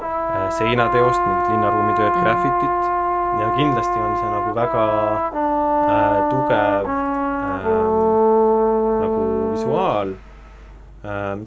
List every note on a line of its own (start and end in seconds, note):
0.00 0.76 E4
0.76 4.55 F4
4.56 5.32 E4
5.32 6.84 D4
6.85 7.61 C#4
7.61 9.89 A3